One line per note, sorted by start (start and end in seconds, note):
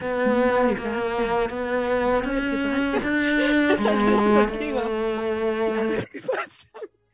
0.00 0.75 B3
0.77 1.49 A#3
1.49 2.24 B3
2.24 2.99 C#4
3.02 3.77 D4
3.78 4.48 G#3
4.48 5.98 A3